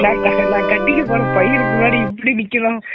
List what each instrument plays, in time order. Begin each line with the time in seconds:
0.00 tuba G3, horn D4, oboe B4, flute D5
0.52 horn D#4
0.78 horn F4
1.06 tuba C3, horn D#4, oboe G4, flute C5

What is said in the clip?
நான் கட்டிக்க போற பையனுக்கு முன்னாடி இப்படி நிக்கணும்.